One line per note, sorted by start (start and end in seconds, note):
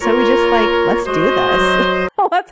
0.00 1.06 A#3
0.00 1.04 F4
0.00 1.02 A#4
0.00 1.05 C#5
1.04 1.58 G#3
1.04 2.09 F#4
1.04 2.09 C5
1.04 2.09 D#5
1.58 2.09 F#3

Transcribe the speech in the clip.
so we just like, let's do this. let's